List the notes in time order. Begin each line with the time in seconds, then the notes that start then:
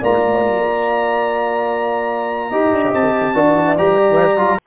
0.00 A#3 F4 D5 A#5
2.49 D#4 G4 D#5
2.72 D4
2.93 C4 A5
3.34 D4 F#4 D5
3.77 G3 G4 A#5
4.37 F4